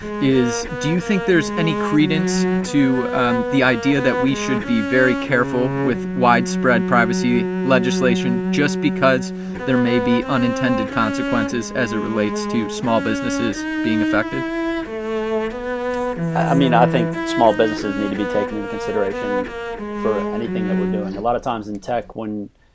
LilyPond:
\new Staff \with { instrumentName = "cello" } { \time 4/4 \tempo 4 = 91 gis8 ais8 b8 ais8 gis4 fis4 | b4. ais8 b8 gis8 cis'4 | cis4 fis2.~ | fis2~ fis8 b4 c'8~ |
c'8 cis'4 gis2 cis'8~ | cis'8 dis'4 e'4 a4 b8~ | b8 e4. e'8 dis'8 cis'8 b8 | ais4 b8 ais8 gis4 fis4 | }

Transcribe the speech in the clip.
is Do you think there's any credence to um, the idea that we should be very careful with widespread privacy legislation just because there may be unintended consequences as it relates to small businesses being affected? I mean, I think small businesses need to be taken into consideration for anything that we're doing. A lot of times in tech, when